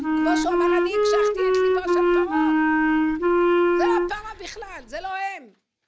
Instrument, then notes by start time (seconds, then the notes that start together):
clarinet
0.00 D#4
0.47 F4
0.89 G#4
1.34 F#4
1.85 F4
2.27 D#4
3.19 F4